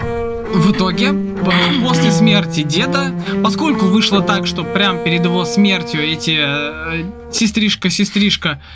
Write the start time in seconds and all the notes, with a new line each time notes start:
0.00 A#3
0.47 A3
0.92 G3
1.40 F3
1.85 E3
2.77 F3
3.23 G3
3.67 A3
4.16 F3
4.60 A#3